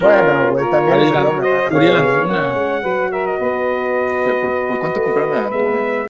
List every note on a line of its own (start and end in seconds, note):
0.00 1.15 A#3
0.00 0.57 C#4
0.00 0.57 F4
0.00 0.54 A#4
0.57 1.13 F4
0.57 1.42 A#4
0.57 1.41 C#5
1.13 1.70 F#3
1.13 1.69 F#4
1.41 1.70 C5
1.41 1.70 D#5
1.69 1.99 C#4
1.69 2.26 G#4
1.69 2.81 C#5
1.69 2.27 F5
2.01 2.28 B3
2.27 2.54 A#3
2.27 2.83 C#4
2.27 3.12 F#5
2.54 2.82 G#3
2.81 3.39 F#3
2.81 5.51 F#4
2.81 3.10 B4
3.11 3.38 A#4
3.11 3.26 E5
3.26 5.50 D#5
3.38 4.94 B3
3.38 6.07 B4
4.94 5.51 A3
5.50 6.08 G#3
5.50 6.08 B3
5.50 6.07 E5